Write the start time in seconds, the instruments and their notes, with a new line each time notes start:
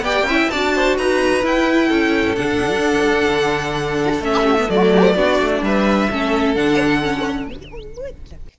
0.00 cello B3, viola G4, violin D5 G5
0.22 cello C#4, violin E5
0.29 viola E4
0.49 cello D4, viola F#4, violin D5 A5
0.75 violin C5
0.97 cello D#4, violin B4 A#5
1.42 viola E4, cello E4, violin G5
1.87 cello C#4, violin A4
2.35 cello D4, viola D4, violin F#5
3.28 cello D3
4.20 cello A3, viola C#4, violin E5
4.57 viola B3
4.68 cello F#3, viola A3, violin D5
4.92 violin G4
5.15 cello B3, viola D4, violin F#4
5.40 cello A3
5.61 cello G3, violin B4 E5
6.09 cello A3, viola C#4, violin A4
6.54 cello D3, viola D4, violin F#5
7.01 viola C#4